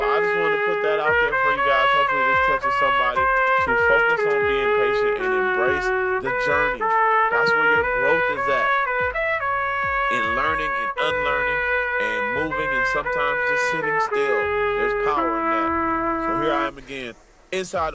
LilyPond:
\new Staff \with { instrumentName = "trumpet" } { \time 4/4 \tempo 4 = 115 gis'2 ais'8 c''8 cis''4 | c''4 cis''4 c''4 ais'4 | gis'2 fis'2 | b'4 a'4 ais'4 b'4 |
cis''4 b'8 e''8 cis''2~ | cis''4 b'2. | c''4 b'4. a'8 gis'4~ | gis'4 e'2. | }